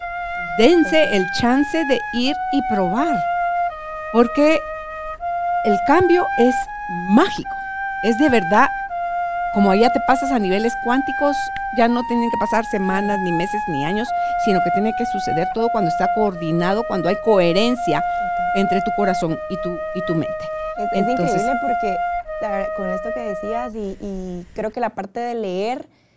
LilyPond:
\new Staff \with { instrumentName = "flute" } { \time 4/4 \tempo 4 = 81 f''4 g''4 gis''4 fis''4 | f''4 dis''2 f''4 | g''4 gis''4 g''2 | f''2 g''2 |
ais''4 gis''2 f''4 | fis''4 f''4 dis''2 | f''2 dis''2 | f''2 dis''2 | }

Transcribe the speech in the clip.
dense el chance de ir y probar, porque el cambio es mágico, es de verdad, como allá te pasas a niveles cuánticos, ya no tienen que pasar semanas, ni meses, ni años, sino que tiene que suceder todo cuando está coordinado, cuando hay coherencia entre tu corazón y tu, y tu mente. Es, increíble porque con esto que decías y creo que la parte de leer,